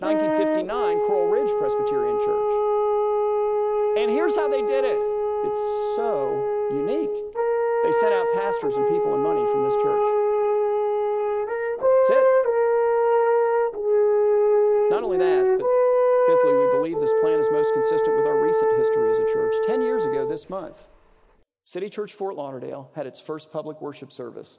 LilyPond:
\new Staff \with { instrumentName = "horn" } { \time 4/4 \tempo 4 = 94 dis'4 gis'2.~ | gis'1~ | gis'2.~ gis'8 ais'8~ | ais'4. gis'2~ gis'8~ |
gis'2 ais'8 c''4 ais'8~ | ais'4. gis'2 fis'8~ | fis'8 b'2 a'4.~ | a'1 | }